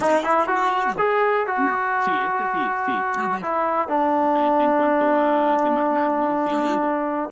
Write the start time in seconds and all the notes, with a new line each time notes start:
0.00 D#4
0.23 E4
0.47 F#4
0.98 G#4
1.46 F#4
3.41 E4
3.88 D4